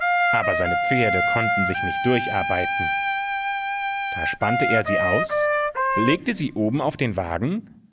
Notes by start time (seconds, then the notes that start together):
0.00 F5
0.42 D#5
0.64 F5
1.73 G5
4.40 F5
4.85 D#5
5.29 D5
5.75 C5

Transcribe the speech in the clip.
aber seine Pferde konnten sich nicht durcharbeiten. Da spannte er sie aus, legte sie oben auf den Wagen,